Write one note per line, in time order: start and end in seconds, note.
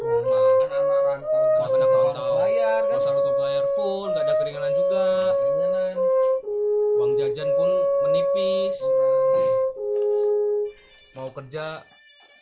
0.00 0.23 A#4
0.23 0.68 C5
0.68 1.16 C#5
1.21 1.66 D#5
1.66 2.14 C5
2.15 4.03 C#5
4.03 4.50 D#5
4.52 5.94 C#5
5.94 6.41 C5
6.43 7.37 G#4
7.37 8.79 C#5
8.79 9.74 C5
9.76 10.72 G#4